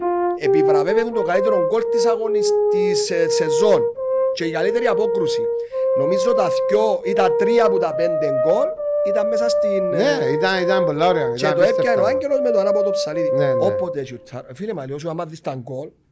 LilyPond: \new Staff \with { instrumentName = "horn" } { \time 4/4 \tempo 4 = 137 f'4 g'4 a'8 ais'8 c''4 | ais'4 gis'2 ais'4~ | ais'4 c''4 ais'2~ | ais'4 c''2. |
ais'2 dis''2 | d''2. ais'4 | c''4 ais'4 c''2 | d''2 c''2 | }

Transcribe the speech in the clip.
επιβραβεύεται το καλύτερο γκολ της αγώνης της ε, σεζόν και η καλύτερη απόκρουση. Νομίζω τα δυο ή τα τρία από τα πέντε γκολ ήταν μέσα στην... ε, Ναι, ήταν, ήταν πολλά ωραία. και ήταν το έπιανε ο απίστευτα. Άγγελος με το ανάποδο ψαλίδι. Ναι, ναι. Όποτε σιουτάρ. Φίλε Μαλιώσου, άμα δεις τα γκολ,